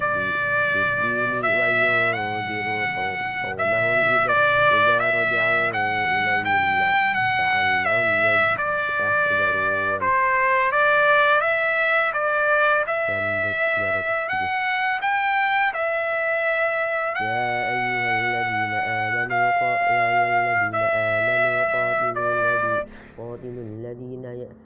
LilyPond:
\new Staff \with { instrumentName = "trumpet" } { \time 4/4 \tempo 4 = 84 d''2 e''4 fis''4~ | fis''4 e''4 d''4 e''4 | fis''4 g''4 fis''4 e''4 | d''2 c''4 d''4 |
e''4 d''4 e''2 | fis''4 g''4 e''2 | fis''2. f''4~ | f''4 e''2 d''4 | }